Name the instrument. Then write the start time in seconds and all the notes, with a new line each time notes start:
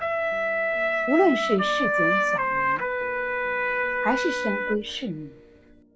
trumpet
0.00 E5
1.58 D5
2.37 C5
2.80 B4